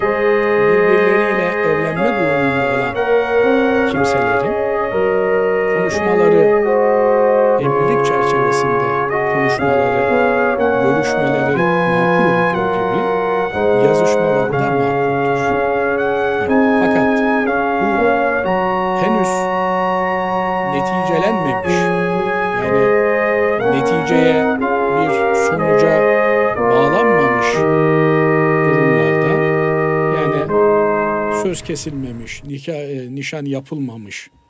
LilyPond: <<
  \new Staff \with { instrumentName = "trumpet" } { \time 4/4 \tempo 4 = 61 dis''2 f''4 fis''4 | f''8 dis''2.~ dis''16 cis''16~ | cis''4~ cis''16 dis''8 f''4 fis''4 gis''16~ | gis''8. fis''2 f''4~ f''16~ |
f''16 fis''8 gis''4 f''4 ais''4~ ais''16~ | ais''2 gis''4 dis''4 | fis''4 f''4 dis''4 d''4 | dis''2. c''4 | }
  \new Staff \with { instrumentName = "horn" } { \time 4/4 c''2 cis''2~ | cis''2~ cis''8. c''4 gis'16~ | gis'4.~ gis'16 cis''2 b'16~ | b'8. ais'4 c''4 gis'4~ gis'16~ |
gis'2~ gis'16 cis''4.~ cis''16~ | cis''2. c''4 | ais'4 gis'8 ais'8 c''4 ais'4~ | ais'2. gis'4 | }
  \new Staff \with { instrumentName = "trombone" } { \time 4/4 gis'2. ais'4 | gis'4 ais'4 gis'8. fis'4 f'16~ | f'4~ f'16 fis'8 gis'4 cis'8 dis'8 f'16~ | f'4.~ f'16 dis'4 cis'4~ cis'16~ |
cis'8. dis'4 cis'4 fis'4~ fis'16~ | fis'2 gis'2 | cis'8 dis'8 f'8 g'8 gis'4 f'4 | g'2. dis'4 | }
  \new Staff \with { instrumentName = "tuba" } { \time 4/4 gis2 cis'4 ais8 c'8 | cis'4 fis4 gis4.~ gis16 cis16~ | cis4.~ cis16 cis'8 b8 ais4 f16~ | f8. fis4 gis4 cis4 cis'16~ |
cis'8. c'4 cis'8 ais8 fis4~ fis16~ | fis2 f8 fis8 gis4 | ais8 c'8 cis'4 gis4 ais4 | dis2. gis4 | }
>>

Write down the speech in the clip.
birbirleriyle evlenme durumunda olan kimselerin konuşmaları evlilik çerçevesinde konuşmaları, görüşmeleri makul olduğu gibi yazışmaları da makuldür. Evet. Fakat bu henüz neticelenmemiş. Yani neticeye bir sonuca bağlanmamış durumlarda yani söz kesilmemiş, nikah, e, nişan yapılmamış